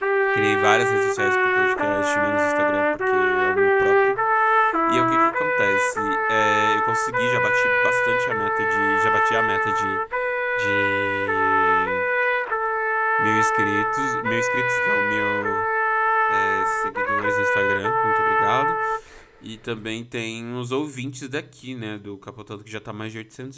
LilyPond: \new Staff \with { instrumentName = "trumpet" } { \time 4/4 \tempo 4 = 101 g'2 fis'4 d'4~ | d'4 fis'4 g'4 a'4 | e'4 b'4 a'2 | b'2 a'2~ |
a'4 b'2 a'4 | b'4 a'2. | b'2 a'2~ | a'8 b'16 cis''16 b'4 a'2 | }